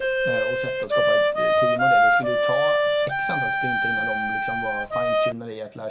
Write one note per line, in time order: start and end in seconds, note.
0.00 0.87 C5
0.89 1.33 D5
1.33 1.78 D#5
1.78 2.22 F5
2.22 3.08 D5
3.08 4.86 G5
4.89 5.32 D#5